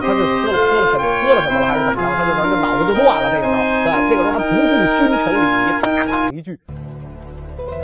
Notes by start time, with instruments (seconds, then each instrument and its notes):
0.00 tuba C4, trombone G4, oboe C5 D#5
0.50 tuba A3, trombone F4, oboe F5
0.97 tuba A#3, oboe C#5 G5
1.47 tuba C4, trombone E4, oboe C5
1.73 oboe A#4
1.95 tuba F3, trombone F4, oboe G#4 F5
2.41 tuba D4, oboe A#4
2.94 tuba C#4, trombone D#4, oboe G5
3.41 tuba C4, oboe C5 G#5
3.90 tuba D4, trombone F4, oboe A#4
4.36 trombone D#4, tuba D#4, oboe G5
5.11 oboe G#5
5.32 tuba D4, trombone F4
5.82 trombone D#4, tuba D#4, oboe G5
6.06 trombone F4, oboe G#5